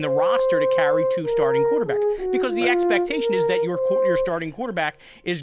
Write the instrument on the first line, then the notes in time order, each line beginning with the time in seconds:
horn
0.00 C5
1.23 A#4
1.85 G#4
2.18 F#4
2.47 F4
3.08 A#4
3.71 C5